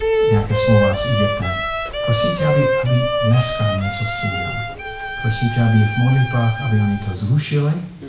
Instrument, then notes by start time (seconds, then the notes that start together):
violin
0.00 A4
0.50 C5
0.93 D5
1.42 E5
1.92 D5
2.37 C5
2.85 D5
3.32 D#5
3.80 F5
4.78 G5